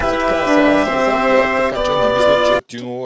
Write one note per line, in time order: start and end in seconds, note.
0.00 0.44 E4
0.00 2.17 G4
0.00 0.85 B4
0.00 1.74 E5
0.45 0.87 D4
0.85 1.74 C4
0.85 1.72 C5
1.74 2.59 B3
1.74 2.59 D5
2.17 2.59 F4